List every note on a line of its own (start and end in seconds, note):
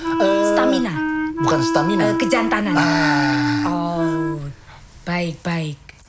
0.00 0.88 E4
0.90 1.33 D#4
1.33 2.63 E4
2.63 3.93 D4
3.93 4.37 E4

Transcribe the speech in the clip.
eh, Stamina, Bukan stamina. Eh, kejantanan. ah, Oh, baik baik.